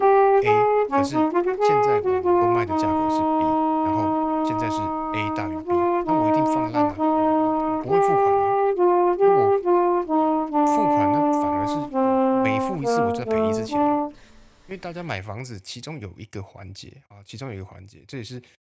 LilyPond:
\new Staff \with { instrumentName = "saxophone" } { \time 4/4 \tempo 4 = 136 g'4 gis'4 cis'8 dis'8 f'16 fis'16 gis'8~ | gis'8 fis'8 f'4 dis'2~ | dis'1~ | dis'8. f'4 dis'4. d'8 dis'16~ |
dis'4.~ dis'16 g'2 f'16~ | f'8. g'4 f'4 dis'4 d'16~ | d'2. c'4~ | c'4 ais4 a4 d'4 | }